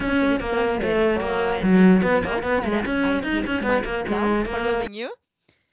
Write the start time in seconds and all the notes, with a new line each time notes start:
0.00 C#4
0.40 A#3
0.82 A3
1.20 A#3
1.62 F#3
2.02 B3
2.24 A#3
2.42 B3
2.64 G#3
2.85 C#4
3.23 D#4
3.46 C#4
3.62 B3
3.84 A#3
4.08 G#3
4.45 A#3